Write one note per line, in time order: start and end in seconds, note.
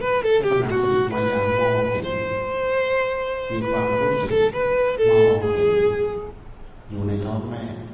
0.00 0.23 B4
0.23 0.42 A4
0.42 0.65 G4
0.70 1.11 F#4
1.11 2.01 B4
2.03 3.60 C5
3.60 4.28 B4
4.30 4.52 A4
4.53 4.97 B4
4.97 5.41 A4
5.41 6.31 G#4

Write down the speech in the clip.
ให้พระนางสิริมายามองเห็นมีความรู้สึกมองเห็นอยู่ในท้องแม่